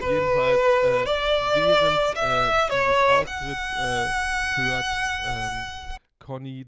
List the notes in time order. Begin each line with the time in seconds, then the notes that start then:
0.00 B4
1.05 D5
2.15 E5
2.69 C#5
3.27 F#5